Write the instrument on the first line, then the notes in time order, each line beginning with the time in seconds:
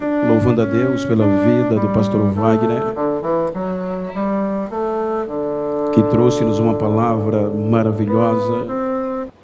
bassoon
0.00 D4
0.58 C#4
1.19 D4
1.74 G3
2.35 A3
2.94 D3
3.21 E3
3.53 F#3
4.14 G3
4.70 A3
5.26 D3
8.06 B3
8.67 C4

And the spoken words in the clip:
louvando a Deus pela vida do pastor Wagner, que trouxe-nos uma palavra maravilhosa